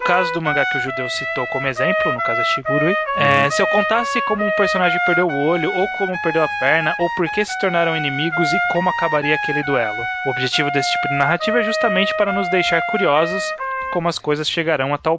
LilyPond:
\new Staff \with { instrumentName = "trumpet" } { \time 4/4 \tempo 4 = 137 b'4 fis''4 e''2 | dis''4 e''4 dis''4 cis''4 | dis''4 cis''4 dis''4 f''4 | fis''2 gis''2 |
ais''8 gis''8 fis''2 f''4 | ais''4 gis''4 fis''2 | f''2 dis''2 | f''2 dis''4 c''4 | }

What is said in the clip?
caso do mangá que o judeu citou como exemplo, no caso é Shigurui, é, se eu contasse como um personagem perdeu o olho, ou como perdeu a perna, ou por que se tornaram inimigos e como acabaria aquele duelo. O objetivo desse tipo de narrativa é justamente para nos deixar curiosos como as coisas chegarão a tal